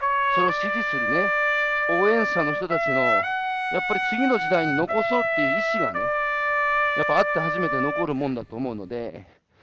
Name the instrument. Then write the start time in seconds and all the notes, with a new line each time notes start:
trumpet
0.00 C#5
0.49 D5
2.69 E5
3.23 F#5
4.87 E5
5.94 D5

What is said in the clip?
それを支持するね、応援者の人たちの、やっぱり次の時代に残そうっていう意思がね、やっぱ会って初めて残るもんだと思うので、